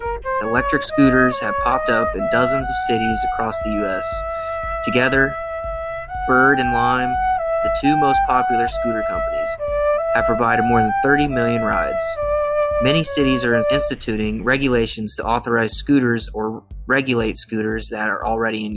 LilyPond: \new Staff \with { instrumentName = "flute" } { \time 4/4 \tempo 4 = 138 ais'8 c''8 cis''4 dis''4 cis''4 | dis''4 e''4 fis''2 | e''1~ | e''2 fis''4 g''4 |
fis''4 e''4 g''4 fis''4 | e''2 d''4 e''4 | fis''4 g''8 fis''8 e''2 | d''2 cis''4 d''4 | }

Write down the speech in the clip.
Electric scooters have popped up in dozens of cities across the US. Together, Bird and Lime, the two most popular scooter companies, have provided more than 30 million rides. Many cities are instituting regulations to authorize scooters or regulate scooters that are already in